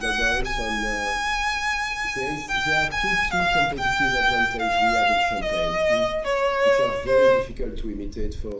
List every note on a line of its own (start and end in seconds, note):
0.00 0.42 F#5
0.44 2.48 G#5
2.48 2.89 G5
2.91 3.30 G#5
3.30 3.72 F5
3.77 4.58 G5
4.58 5.41 F5
5.41 6.24 D#5
6.24 7.05 C#5
7.05 7.47 C5